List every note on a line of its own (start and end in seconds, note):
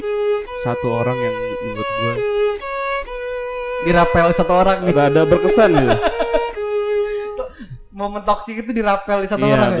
0.00 0.44 G#4
0.46 1.75 B4
1.75 2.15 C#5
2.15 2.59 G#4
2.60 3.04 C#5
3.05 4.81 B4
4.85 6.09 G#4
6.09 6.53 A#4
6.54 7.42 G#4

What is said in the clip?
satu orang yang menurut gua Dirapel satu orang nih. rada berkesan gitu. Momen toksik itu dirapel di satu iya orang ya?